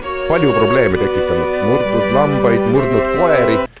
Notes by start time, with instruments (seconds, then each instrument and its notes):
0.00 cello A#3, viola F#4, violin C#5
0.93 cello B3, violin B4 D5
1.84 cello G3, viola G4
2.73 cello C4, violin C5 E5
3.24 violin B4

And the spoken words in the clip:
palju probleeme tekitanud, murdnud lambaid, murdnud koeri,